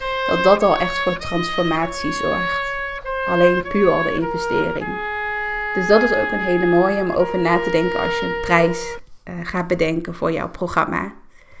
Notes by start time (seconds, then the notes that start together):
0.00 C5
0.60 C#5
1.19 D#5
1.81 C#5
3.04 C5
3.64 C#5
4.21 A#4
4.80 G#4
7.18 A#4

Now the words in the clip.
dat dat al echt voor transformatie zorgt. Alleen puur al de investering. Dus dat is ook een hele mooie om over na te denken als je een prijs uh, gaat bedenken voor jouw programma.